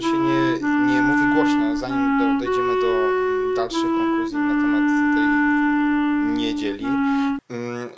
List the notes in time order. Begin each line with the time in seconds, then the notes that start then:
0.00 E4
0.59 D4
1.86 C#4
2.42 F#4
3.70 E4
4.30 D4
6.79 C#4